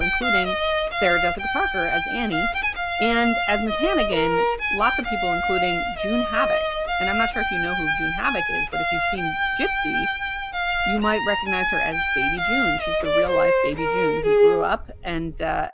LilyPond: \new Staff \with { instrumentName = "violin" } { \time 4/4 \tempo 4 = 131 g''8 f''8 dis''4 f''4 g''4~ | g''4 f''8 g''16 gis''16 f''2 | dis''4 ais'4 gis''8 g''8 f''4~ | f''4 dis''2 f''4 |
g''2 gis''4 f''4 | g''2. f''4 | ais''4 gis''4 g''4 f''4 | dis''8 d''8 c''4 ais'4 gis'4 | }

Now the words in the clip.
including Sarah Jessica Parker as Annie, and as Miss Hannigan, lots of people, including June Havoc. And I'm not sure if you know who June Havoc is, but if you've seen Gypsy, you might recognize her as Baby June. She's the real life Baby June who grew up, and uh,